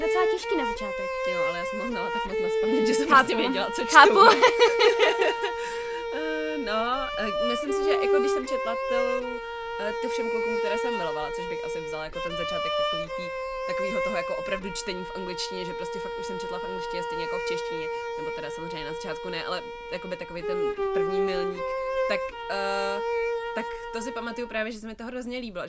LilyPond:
\new Staff \with { instrumentName = "violin" } { \time 4/4 \tempo 4 = 78 a'8 ais'8 c''4. ais'8 a'4 | ais'1~ | ais'4 d''4 g'4 c''4 | ais'2.~ ais'8. c''16 |
d''4 c''2 ais'4~ | ais'1~ | ais'2~ ais'8 gis'8 g'4 | c''4 ais'2. | }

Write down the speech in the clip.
docela těžký na začátek. Jo, ale já jsem ho znala tak moc na spaměť, že jsem prostě věděla, co čtu. Chápu. Eh, no, eh, myslím si, že jako když jsem četla tou to všem klukům, které jsem milovala, což bych asi vzala jako ten začátek takový tý, takovýho toho jako opravdu čtení v angličtině, že prostě fakt už jsem četla v angličtině stejně jako v češtině, nebo teda samozřejmě na začátku ne, ale jakoby takový ten první milník, tak uh, tak to si pamatuju právě, že se mi to hrozně líbilo,